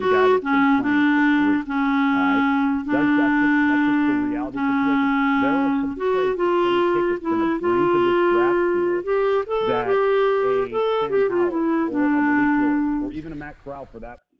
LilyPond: \new Staff \with { instrumentName = "clarinet" } { \time 4/4 \tempo 4 = 146 fis'4 cis'4 d'2 | cis'2. d'4~ | d'2. cis'4~ | cis'2~ cis'8 fis'4 f'8~ |
f'4. e'4 f'4.~ | f'2 g'4 a'4 | g'2 a'4 g'8 f'8 | e'4 d'2. | }